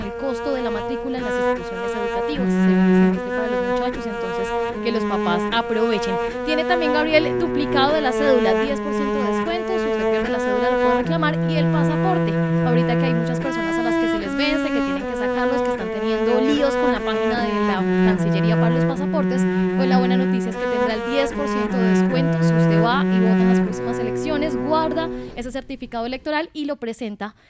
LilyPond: \new Staff \with { instrumentName = "cello" } { \time 4/4 \tempo 4 = 76 ais4. b8 ais4 fis4 | b4 ais4 gis4 ais4 | b4 b,4 a4 gis4 | a4 b4 e2~ |
e4 e'4 cis'4 b4 | a4 b8 a8 gis8 fis8 e4 | fis2 b8 ais8 gis8 fis8 | e4 fis4 b,2 | }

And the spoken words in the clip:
el costo de la matrícula en las instituciones educativas. Se viene el semestre para los muchachos, entonces que los papás aprovechen. Tiene también, Gabriel, duplicado de la cédula, 10% 10% de descuento. Si usted pierde la cédula, lo puede reclamar. Y el pasaporte. Ahorita que hay muchas personas a las que se les vence, que tienen que sacarlos, que están teniendo líos con la página de la Cancillería para los pasaportes, pues la buena noticia es que tendrá el 10% de descuento si usted va y vota en las próximas elecciones, guarda ese certificado electoral y lo presenta